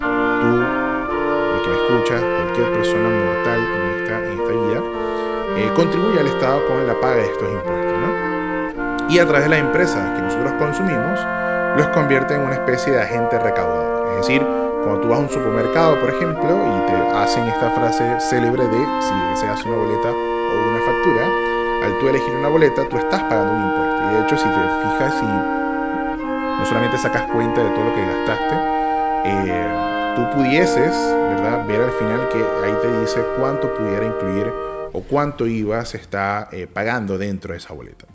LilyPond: <<
  \new Staff \with { instrumentName = "flute" } { \time 4/4 \tempo 4 = 55 d''2 c''2 | d''2 c''2 | ais'2 c''2 | d''2 dis''4 f''4 |
g''4 a''4 ais''2~ | ais''4 g''2. | gis''2 g''4 f''4~ | f''4 dis''2. | }
  \new Staff \with { instrumentName = "oboe" } { \time 4/4 f'4 ais'4 a'16 ais'16 a'4. | ais'2. a'4 | f'1~ | f'2 c''4 ais'4~ |
ais'4 c''4 d''2~ | d''4 ais'2. | c''4 ais'2 c''4 | ais'1 | }
  \new Staff \with { instrumentName = "clarinet" } { \time 4/4 d'8 dis'8 f'2.~ | f'4 g'2 f'8 dis'8 | d'2 a2 | ais4 c'8 d'8 g'4 f'4 |
dis'2 f'2~ | f'4 dis'2.~ | dis'4 f'4 dis'2 | d'4 g'2. | }
  \new Staff \with { instrumentName = "bassoon" } { \time 4/4 ais,8 c8 d8 dis8 f2 | ais8 a8 g8 f8 dis4 f4 | ais,2 f2 | ais2 c'4 d'4 |
dis'4 c'4 ais2~ | ais4 dis4 dis'4 cis'4 | c'4 d'4 dis'4 gis4 | ais4 dis2. | }
>>